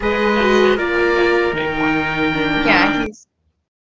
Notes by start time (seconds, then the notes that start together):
0.00 G#3 G#4 B4 D#5
0.39 F#4
0.76 A#3 F4 A#4 D5
1.52 D#3 D#4 G5
2.32 D4